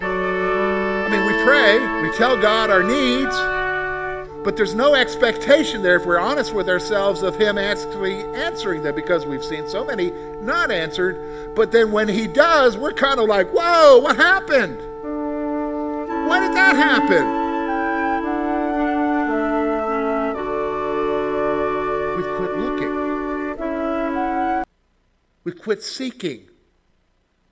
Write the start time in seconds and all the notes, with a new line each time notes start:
0.00 F#3 F#4 A4 D5
0.53 G3
1.06 A3 E4 C#5
2.14 D3 F#4 D5
3.22 F#4
4.26 D4 A4 F#5
15.01 D4
16.06 C#4 E4 A5
16.61 D4
17.15 E4
17.67 G5
18.21 D4 F#5
18.74 D4
19.26 A3 E5
19.87 C#4
20.34 D3 F#4 D5
22.50 D4
23.56 C#4 E4 E5
24.13 F#5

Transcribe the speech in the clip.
I mean, we pray, we tell God our needs, but there's no expectation there, if we're honest with ourselves, of Him actually answering them because we've seen so many not answered. But then when He does, we're kind of like, whoa, what happened? Why did that happen? We've quit looking. We've quit seeking.